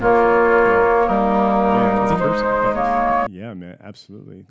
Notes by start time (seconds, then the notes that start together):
0.00 A#3 F4 C#5
1.06 G3 D#4 A#4
2.19 G#3 C5
2.74 A#3 C#5